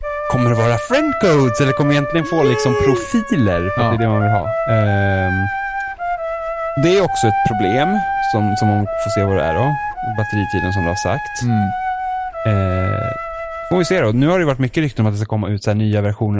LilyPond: \new Staff \with { instrumentName = "flute" } { \time 4/4 \tempo 4 = 136 d''2 e''4 d''4~ | d''4 cis''2. | d''4 f''16 d''16 f''8 e''4 g''4~ | g''4. f''8 e''2 |
g''4 fis''4 g''4 fis''4 | e''4 gis''4. fis''8 gis''4~ | gis''2 fis''2 | e''1 | }